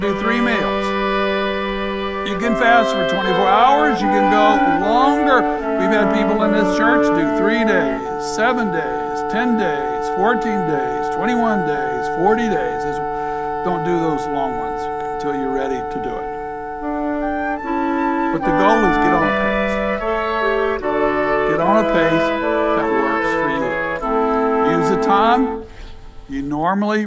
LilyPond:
<<
  \new Staff \with { instrumentName = "flute" } { \time 4/4 \tempo 4 = 75 d''2. e''4 | fis''4 g''4 fis''4 e''4 | d''4 e''4 fis''2~ | fis''1~ |
fis''1~ | fis''4. g''8 a''4 g''8 fis''8 | e''2 d''4 e''4 | d''8 cis''8 b'8 cis''8 a'2 | }
  \new Staff \with { instrumentName = "oboe" } { \time 4/4 b'2. c''4~ | c''4 b'4 a'2~ | a'1~ | a'1~ |
a'1~ | a'2. d''4~ | d''4 cis''4 a'4 b'4~ | b'8 a'4 gis'8 e'2 | }
  \new Staff \with { instrumentName = "clarinet" } { \time 4/4 g'1 | a'4 d'2 cis'4 | d'4. cis'8 d'2~ | d'1~ |
d'1~ | d'2 e'4 d'4 | b'4 a'8 g'8 fis'4 e'4~ | e'2 c'2 | }
  \new Staff \with { instrumentName = "bassoon" } { \time 4/4 g2. c'4 | b8 a8 b8 cis'8 d'4 a8 g8 | fis8 d8 a4 d2~ | d1~ |
d1~ | d4 d'4 cis'4 b8 a8 | g4 a4 d4 gis4 | a4 e4 a2 | }
>>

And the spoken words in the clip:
do three meals. You can fast for 24 hours. You can go longer. We've had people in this church do three days, seven days, 10 days, 14 days, 21 days, 40 days. Don't do those long ones until you're ready to do it. But the goal is get on a pace. Get on a pace that works for you. Use the time you normally